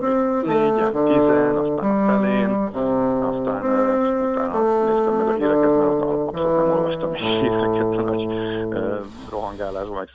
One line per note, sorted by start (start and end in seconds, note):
0.00 0.45 C4
0.46 0.91 A3
0.92 1.81 D3
1.81 2.70 G3
2.72 3.60 C3
3.60 4.49 C4
4.52 5.39 A3
5.39 6.28 D3
6.32 7.19 E3
7.19 8.98 A2